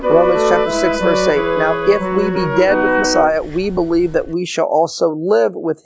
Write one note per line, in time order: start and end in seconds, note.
0.00 0.32 B3
0.00 0.68 F#4
0.00 2.32 B4
0.00 0.65 D5
0.32 0.65 A3
0.65 0.99 G#3
0.65 0.99 E4
0.65 0.98 E5
0.99 1.32 F#3
0.99 1.32 F#4
0.99 1.32 D5
1.32 1.98 E3
1.32 1.99 G#4
1.32 2.63 C#5
1.98 2.64 F#3
1.98 2.48 F#4
2.33 2.66 A#4
2.51 2.66 E4
2.63 3.31 B2
2.63 3.32 D#4
2.63 3.34 F#4
2.63 3.29 B4